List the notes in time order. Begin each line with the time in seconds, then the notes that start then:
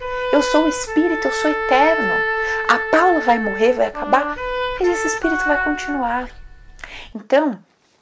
0.00 B4
0.86 A4
3.93 D4
4.36 B4
4.83 A4
5.21 F#4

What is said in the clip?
Eu sou o espírito, eu sou eterno. A Paula vai morrer, vai acabar, mas esse espírito vai continuar. Então,